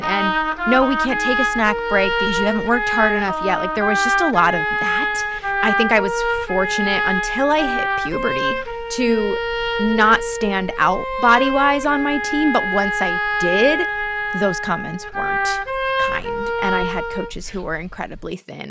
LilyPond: \new Staff \with { instrumentName = "oboe" } { \time 4/4 \tempo 4 = 111 dis'4 f'8 dis'8 gis'4 ais'4~ | ais'4 gis'4 dis'4 g'4 | gis'2 g'4 ais'4 | gis'2 g'4 c''4 |
ais'1 | c''2 gis'2~ | gis'1 | g'4 c''4 ais'2 | }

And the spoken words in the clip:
And no, we can't take a snack break because you haven't worked hard enough yet. Like there was just a lot of that. I think I was fortunate until I hit puberty to not stand out body wise on my team. But once I did, those comments weren't kind. And I had coaches who were incredibly thin.